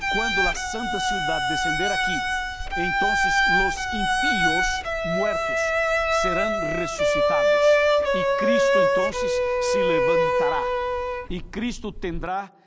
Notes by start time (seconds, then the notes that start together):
0.00 G5
0.55 F#5
2.70 G5
3.76 F#5
4.84 E5
6.98 D5
8.04 C#5
9.12 B4